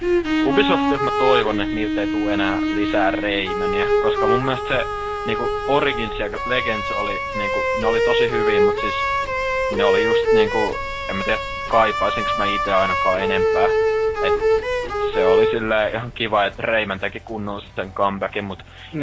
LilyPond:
\new Staff \with { instrumentName = "viola" } { \time 4/4 \tempo 4 = 123 f'8 dis'8 cis'4 gis'4 dis'4~ | dis'2. gis'4~ | gis'8 g'8 gis'2.~ | gis'4 cis''2 c''4 |
ais'4 gis'4 cis''4 c''4 | ais'4 a'8 b'8 cis''2 | d''2 cis''4 a'4~ | a'4 gis'8 a'8 b'8 gis'8 a'4 | }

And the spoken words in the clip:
Ubisoft, mä toivon, että niiltä ei tule enää lisää Raymania, koska mun mielestä se niinku Origins ja Legends oli niinku, ne oli tosi hyviä, mutta siis ne oli just niinku, en mä tiedä kaipaisinko mä itse ainakaan enempää. Se oli sille ihan kiva, että Rayman teki kunnollisen comebackin, mutta mm.